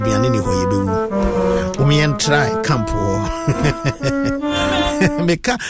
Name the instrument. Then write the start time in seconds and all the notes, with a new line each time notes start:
bassoon
0.00 C4
0.43 B3
0.85 A3
1.09 G3
1.34 F#3
1.75 G#3
2.22 A3
2.65 E4
3.99 C#4
4.39 D4